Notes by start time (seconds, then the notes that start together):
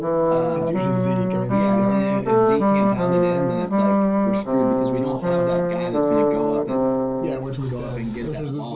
0.00 E3
0.72 F#3
1.48 G3
2.24 A3
2.58 G3
2.96 F3
3.69 G3
4.43 C3
5.21 F3
5.91 D3
6.65 C3